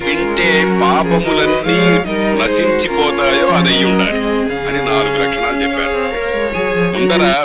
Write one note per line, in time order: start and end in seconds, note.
0.00 0.21 A#3
0.00 1.23 C#4
0.00 0.41 F4
0.00 1.20 A#4
0.21 0.41 G#3
0.41 1.02 F#3
0.41 1.02 F#4
1.02 1.23 F3
1.02 1.23 G#4
1.23 1.64 D#3
1.23 1.62 F#3
1.23 1.43 A#4
1.23 1.63 D#5
1.43 1.63 B4
1.62 2.05 F3
1.62 2.03 G#3
1.62 2.06 C#5
1.62 2.04 F5
2.04 2.43 G3
2.04 2.86 D#4
2.04 2.44 A#4
2.04 2.35 D#5
2.36 2.46 C#5
2.43 2.84 G#3
2.43 2.64 G#4
2.43 2.86 C5
2.64 2.84 F#4
2.86 3.49 A#3
2.86 4.09 C#4
2.86 3.67 F4
2.86 3.06 A#4
3.07 3.67 C#5
3.49 3.69 F3
3.67 4.06 F#3
3.67 4.08 A#4
3.67 4.49 D#5
4.06 4.47 G#3
4.06 4.49 C4
4.06 5.69 G#4
4.49 5.31 C#3
4.49 5.72 C#4
4.49 6.52 F5
5.32 5.92 C#4
5.69 6.11 G#4
5.69 7.32 C#5
5.92 6.13 C4
6.11 6.32 A#3
6.11 6.52 A#4
6.32 6.53 G#3
6.52 6.73 F#3
6.52 6.94 G#4
6.52 6.93 G#5
6.73 6.92 F3
6.92 7.33 F#3
6.92 7.12 F#4
6.92 7.34 A#5
7.12 7.33 F4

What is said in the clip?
వింటే పాపములన్నీ నశించిపోతాయో అది ఉండాలి అని నాలుగు లక్షణాలు చెప్పారు. ముందర